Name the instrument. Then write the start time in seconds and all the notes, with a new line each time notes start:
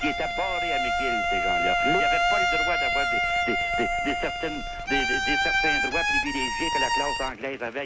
violin
0.00 F5
4.86 G5
5.91 G#5
6.25 A#5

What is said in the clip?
Ils étaient barrés à McGill, ces gens-là. Ils n'avaient pas le droit d'avoir des, des, des, des certaines, des, des- des certains droits privilégiés que la classe anglaise avait.